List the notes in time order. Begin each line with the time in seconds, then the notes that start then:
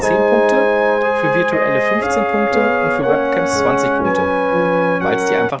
0.00 G#3 D#4 C5 G#5
1.02 G#4
1.52 D#5
1.99 C#4 C#5 F5
2.51 B3
3.01 A#3 C#4 F#5
3.52 G#3
4.01 F#3 B4 G#5
4.51 F3
4.99 F#3 A#4 F#5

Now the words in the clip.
10 Punkte. Für virtuelle 15 Punkte und für Webcams 20 Punkte. Weil es die einfach